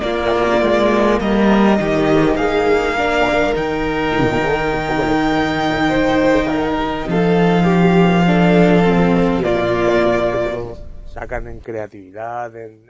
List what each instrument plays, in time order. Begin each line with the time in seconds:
0.00 viola A#3, cello A#3, violin F4 D5
0.61 cello G#3
1.20 cello G3, violin A#4 D#5
1.78 cello D#3, viola D#4, violin G4
2.35 cello A#3, violin G#4 F5
2.96 viola D4, violin A#4
3.53 cello D#3, viola D#4, violin G5
5.88 violin C5
6.47 violin A#4
7.07 cello F3, violin A4 F5
7.63 violin G4
8.26 viola D4, violin A4
8.83 viola C4
9.43 cello A#2, viola A#3, violin F4 D5